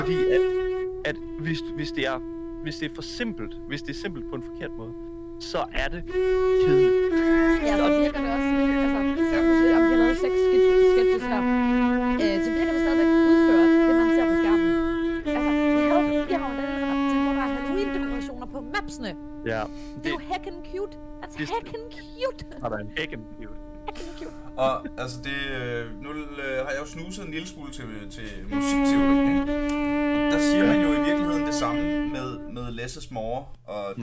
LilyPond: \new Staff \with { instrumentName = "viola" } { \time 4/4 \tempo 4 = 59 fis'4 e'2.~ | e'2 fis'4 e'8 d'8 | cis'4 e'4 fis'4 b4 | e'2. d'4 |
cis'2 d'2~ | d'1~ | d'1 | cis'4 d'2. | }